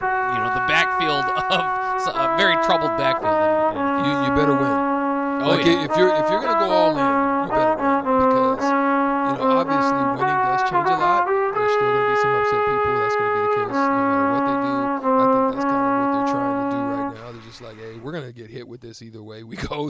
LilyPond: \new Staff \with { instrumentName = "trombone" } { \time 4/4 \tempo 4 = 112 fis'1 | e'2 dis'4 cis'4~ | cis'2. dis'4 | e'8 dis'8 cis'4 dis'8 cis'8 c'4 |
cis'4. c'8 cis'4 fis'4 | f'16 fis'16 f'8 g'8 gis'2~ gis'8~ | gis'4. cis'2~ cis'8 | c'4 cis'2. | }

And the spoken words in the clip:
you know, the backfield of a very troubled backfield in, in any case. You you better win. oh like yeah. if you're if you're gonna go all in, you better win because you know obviously winning does change a lot. There's still gonna be some upset people. That's gonna be the case no matter what they do. I think that's kind of what they're trying to do right now. They're just like, hey, we're gonna get hit with this either way we go.